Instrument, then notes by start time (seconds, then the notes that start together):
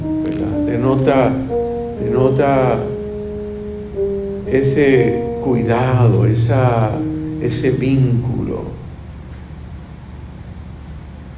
tuba
0.00 D#4
0.51 D4
0.97 C4
1.48 A#3
1.95 G#3
3.94 G3
4.45 G#3
4.93 A#3
5.89 A#2
6.89 D#3